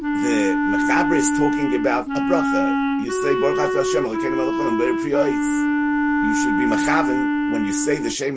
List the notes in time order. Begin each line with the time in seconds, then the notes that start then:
0.00 D4
2.05 C#4
3.06 F#4
4.11 E4
5.09 D4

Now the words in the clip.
the Mechaber is talking about a bracha. You say Baruch Atah Hashem You should be mechaven when you say the Shem